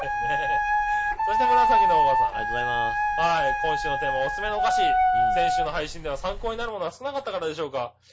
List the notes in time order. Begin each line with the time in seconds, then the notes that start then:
0.00 G#5
1.16 A5
2.31 G#5
4.54 F#5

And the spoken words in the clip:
ねえ。そして紫のおばさん。ありがとうございます。はい。今週のテーマ、おすすめのお菓子。うん先週の配信では参考になるものは少なかったからでしょうか。